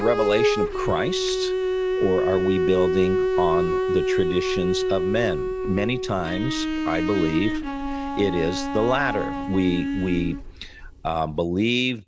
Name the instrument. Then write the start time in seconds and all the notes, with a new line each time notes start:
viola
0.00 G#4
0.72 F#4
6.24 D#4
7.62 C#4